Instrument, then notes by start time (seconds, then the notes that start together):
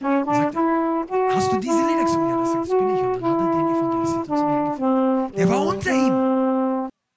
saxophone
0.01 C#4
0.24 D4
0.52 E4
1.08 F#4
1.63 E4
2.66 F#4
3.18 E4
4.26 D4
4.77 C4
5.29 G3
5.84 C4